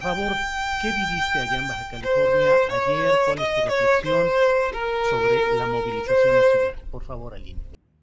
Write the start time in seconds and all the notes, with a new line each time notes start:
0.00 G5
2.03 C5
2.69 C#5
3.37 D#5
3.68 C#5
4.04 C5
4.73 A#4
6.06 C5